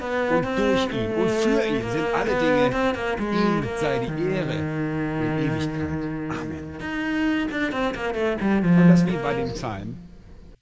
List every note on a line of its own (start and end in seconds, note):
0.00 0.43 B3
0.43 0.89 C4
0.91 1.81 A3
1.81 2.26 A#3
2.27 2.72 B3
2.72 2.94 C4
2.94 3.17 A#3
3.19 3.62 G#3
3.62 4.07 A#3
4.07 6.80 D#3
6.80 7.48 D#4
7.51 7.71 D4
7.71 7.94 C4
7.95 8.14 A#3
8.14 8.37 A3
8.40 8.62 G3
8.62 9.08 F3
9.10 9.55 A#3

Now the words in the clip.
und durch ihn und für ihn sind alle Dinge, ihm sei die Ehre in Ewigkeit. Amen. Und das wie bei dem Psalm.